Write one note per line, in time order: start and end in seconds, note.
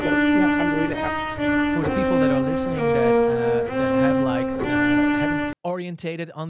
0.00 0.92 D4
0.93 1.38 D#4
1.38 1.84 D4
1.87 2.77 C4
2.77 3.68 A#3
3.68 4.60 C4
4.63 5.53 D4